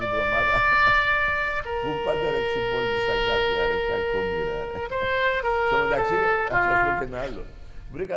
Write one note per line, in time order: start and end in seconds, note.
0.00 1.62 D5
1.65 4.89 A#4
4.90 5.43 C5
5.43 5.96 A#4
5.96 6.50 A4
6.51 7.05 F4